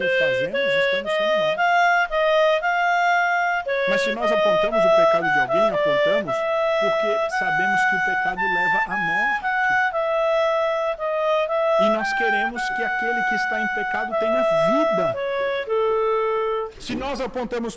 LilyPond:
\new Staff \with { instrumentName = "clarinet" } { \time 4/4 \tempo 4 = 115 c''4 cis''4 dis''4 f''4 | dis''4 f''2 cis''4 | dis''4 e''4 fis''8 e''8 d''4 | e''2 fis''2 |
a''4 gis''4 fis''4 e''4~ | e''4 dis''4 e''4 g''4 | fis''2. e''4~ | e''4 cis''4 a'2 | }